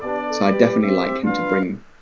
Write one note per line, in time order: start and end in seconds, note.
0.00 0.42 B3
0.00 0.44 D4
0.00 0.23 G4
0.00 0.81 D5
0.27 0.44 A4
0.44 0.83 G3
0.44 1.23 G4
0.44 0.85 B4
0.81 1.23 C4
0.81 1.25 C5
0.81 1.22 E5
1.23 1.63 D4
1.23 1.63 F4
1.23 1.63 B4
1.23 1.63 F5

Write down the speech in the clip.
So I definitely like him to bring